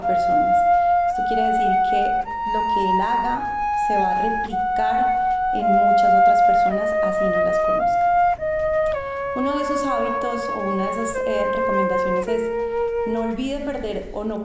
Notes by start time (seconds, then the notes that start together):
0.00 F5
1.11 F#5
2.25 A#5
3.36 G#5
4.50 F#5
5.61 F5
6.70 D#5
7.79 F5
8.37 D#5
8.93 C#5
11.14 C5
12.25 A#4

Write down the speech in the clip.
personas. Esto quiere decir que lo que él haga se va a replicar en muchas otras personas, así no las conozcan. Uno de esos hábitos o una de esas eh, recomendaciones es no olvide perder o no